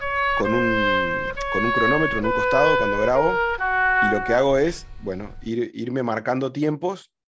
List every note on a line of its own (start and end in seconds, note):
0.00 0.43 C#5
0.43 1.33 C5
1.36 2.22 C#5
2.22 3.12 B4
3.14 3.58 A#4
3.58 4.48 F#4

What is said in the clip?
con un, con un, cronómetro en un costado cuando grabo, y lo que hago es, bueno, ir, irme marcando tiempos